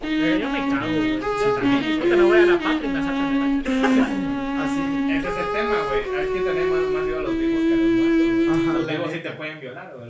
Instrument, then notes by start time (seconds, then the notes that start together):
viola
0.03 D#4
0.40 C#4
0.80 D#4
1.21 G#4
1.61 C#4
1.80 D#4
2.02 F4
2.60 D#4
2.81 C#4
3.65 C4
4.06 C#4
5.23 G#4
6.05 F#4
7.26 E4